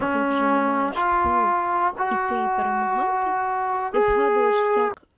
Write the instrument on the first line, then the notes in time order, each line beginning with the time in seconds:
trombone
0.00 C#4
0.95 F4
1.98 F#4
3.93 G#4